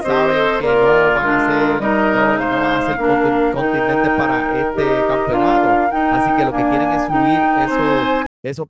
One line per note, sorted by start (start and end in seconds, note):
0.00 0.61 C4
0.00 0.34 G4
0.00 0.63 C5
0.00 0.59 D#5
0.34 0.62 A4
0.61 1.19 A#3
0.61 1.82 F4
0.61 1.21 A#4
0.61 1.21 D5
1.21 1.79 G#3
1.21 1.79 D4
1.21 1.79 A#4
1.79 2.37 G3
1.79 2.97 D#4
1.79 2.39 A#4
1.79 2.37 D#5
2.37 2.96 G#3
2.37 2.97 C5
2.37 3.54 F5
2.97 3.56 A#3
2.97 3.56 D4
2.97 7.66 A#4
3.55 4.74 D#3
3.55 4.73 D#4
3.55 4.73 G5
4.73 5.31 D#4
4.73 5.29 G4
4.73 5.32 D#5
5.29 5.90 D4
5.29 5.88 F4
5.29 5.91 F5
5.91 6.48 D#4
5.91 6.51 D#4
5.91 6.50 G5
6.48 7.07 A#3
6.48 7.10 D4
6.48 7.08 G#5
7.08 8.25 D#4
7.08 7.69 D#4
7.08 7.67 G5
7.66 8.26 C4
7.66 8.25 C5
7.66 8.26 G#5